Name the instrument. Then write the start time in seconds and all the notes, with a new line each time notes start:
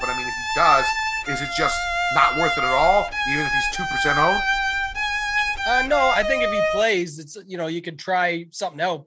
violin
0.00 A5
1.25 F5
3.11 G#5
3.74 G5
4.94 G#5
5.57 G5
5.90 F5
6.21 D#5